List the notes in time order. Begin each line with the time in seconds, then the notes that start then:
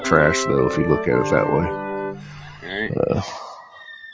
0.00 C4 G4 E5
0.54 F#3 A4 D5
0.87 A3
1.08 D3 D4 G4 C5
1.35 F#4
1.61 G3 G4 B4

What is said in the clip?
trash though, if you look at it that way. All right. Uh,